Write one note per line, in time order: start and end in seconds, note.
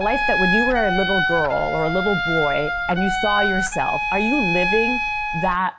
0.00 0.74 G#5
0.74 1.48 F#5
1.49 2.95 F5
2.95 3.69 F#5
3.71 5.56 G#5